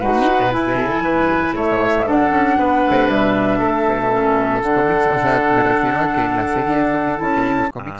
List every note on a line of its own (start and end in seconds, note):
0.00 0.53 D#4
0.00 0.50 F#4
0.00 0.77 B4
0.00 0.51 F#5
0.50 2.04 E4
0.50 1.01 E4
0.50 1.54 G#5
0.77 1.02 A4
1.01 1.53 E3
1.01 1.55 B4
1.55 2.06 A3
1.55 2.06 C#5
1.55 2.07 E5
2.06 2.30 D4
2.06 4.10 D4
2.06 2.57 A4
2.06 3.08 F#5
2.30 2.56 C#4
2.58 2.84 B3
2.58 3.58 B4
2.86 3.08 A3
3.08 3.59 G3
3.08 4.62 E5
3.58 4.62 A3
3.58 7.68 A4
4.10 4.61 C#4
4.62 6.67 D3
4.62 7.16 D4
4.62 7.18 F#5
6.67 7.18 D4
7.16 7.71 C#4
7.16 7.67 E4
7.16 7.70 A5